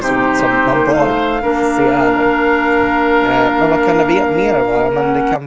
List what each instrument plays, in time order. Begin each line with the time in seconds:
0.00 bassoon C3, clarinet D#4, oboe G4, flute C5
0.48 bassoon C4
0.72 bassoon A#3
0.92 bassoon A3, oboe C5, flute F5
1.41 bassoon A#3, clarinet D4, oboe A#4
4.93 clarinet C#4, flute F#5